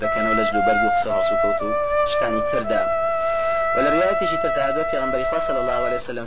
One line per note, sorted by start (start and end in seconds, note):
0.01 0.51 E5
0.51 1.04 F5
1.07 1.58 E5
1.58 2.62 D5
2.62 6.03 E5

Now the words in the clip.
دەکەنەوە لە جلو بەرگ و قسە هەڵسو کەوت و شتانی تردا. ولرواية شتر تعدوا في غنبري صلى الله عليه وسلم